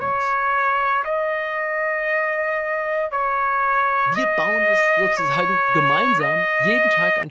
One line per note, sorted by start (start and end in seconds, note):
0.00 1.03 C#5
1.04 3.11 D#5
3.11 4.14 C#5
4.14 5.17 D#5
5.17 6.19 C#5
6.19 7.23 D#5